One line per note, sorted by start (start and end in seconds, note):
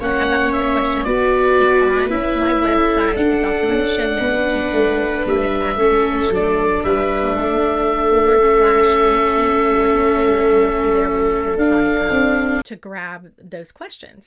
0.00 1.05 A#3
0.00 1.06 C#4
0.00 1.05 C#5
0.00 0.52 F#5
0.52 1.04 E5
1.04 2.09 B3
1.04 2.09 F#4
1.04 2.62 B4
1.04 2.09 D5
2.09 3.15 C#4
2.09 3.14 E4
2.09 3.15 E5
2.63 4.20 A4
3.15 3.68 D4
3.15 5.77 D4
3.15 5.26 F#5
3.68 4.20 C#4
4.20 4.72 B3
4.20 5.77 B4
4.72 5.25 A3
5.25 5.75 G3
5.25 6.33 E5
5.75 6.28 A3
5.75 6.30 C#4
5.75 6.83 A4
6.29 6.82 F#3
6.29 8.40 D4
6.29 6.84 D5
6.83 7.36 G3
6.83 7.35 B4
6.83 11.57 E5
7.35 11.56 A3
7.35 12.62 A4
8.40 11.56 C#4
11.56 12.09 D4
11.56 12.62 D4
11.56 12.62 F5
12.09 12.62 C4